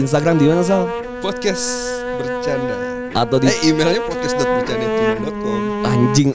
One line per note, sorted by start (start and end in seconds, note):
0.00 1.03 A#3
1.03 3.10 B3
3.13 4.11 A#3
4.11 4.63 B3
4.68 5.16 A3
5.16 6.19 G#3